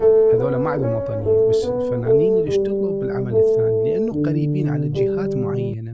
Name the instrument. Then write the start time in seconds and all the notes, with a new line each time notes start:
tuba
0.00 A3
0.39 B3
0.81 C#4
1.24 A3
1.62 B3
2.05 A3
2.46 G3
3.31 A3
4.11 D3
4.94 G3